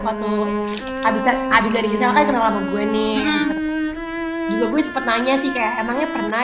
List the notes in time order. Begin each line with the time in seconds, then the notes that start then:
0.00 G#3
0.79 C4
1.60 G#3
2.36 C#4
3.17 D#4
3.95 E4
4.73 F4
5.94 E4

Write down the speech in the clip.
waktu abis, abis dari Isel kan kenal sama gue nih. Hmm. Juga gue sempet nanya sih kayak, emangnya pernah